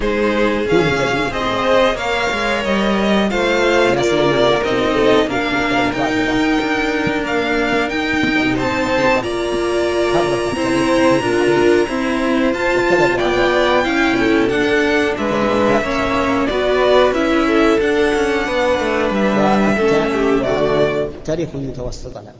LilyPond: <<
  \new Staff \with { instrumentName = "violin" } { \time 4/4 \tempo 4 = 91 c''4 f''4 dis''4 f''4 | dis''4 f''4 d''4 dis''4 | f''4 g''2 f''4 | g''4 a''4 ais''2~ |
ais''2. a''4 | g''2 fis''4 e''4~ | e''4 d''4 e''4 fis''4~ | fis''4 e''2 d''4 | }
  \new Staff \with { instrumentName = "violin" } { \time 4/4 gis'2 c''4 cis''4~ | cis''4 c''4 ais'4. a'8 | ais'1~ | ais'4 c''4 d''2 |
c''4 ais'4 c''2 | d''4 f''8 a'4. b'4 | cis''4 b'4. a'4. | b'2 a'8 g'8 fis'4 | }
  \new Staff \with { instrumentName = "viola" } { \time 4/4 dis'4 cis'4 gis'4 ais'4~ | ais'4 f'2 dis'4 | d'4 dis'2 ais4 | dis'2 f'2 |
e'4 f'4 c'4 f'4~ | f'4 e'4 d'2 | cis'4 fis'4 e'4 d'4~ | d'2 cis'4 a4 | }
  \new Staff \with { instrumentName = "cello" } { \time 4/4 gis4 cis'4 c'4 ais8 gis8 | g4 a4 ais4 c'4 | ais4 dis'4 d'2 | dis'4 c'4 ais2 |
c'4 d'4 e'4 f'4 | b4 cis'4 d'4 gis4 | ais4 b4 cis'4 d'8 cis'8 | b8 a8 g4 a4 d4 | }
>>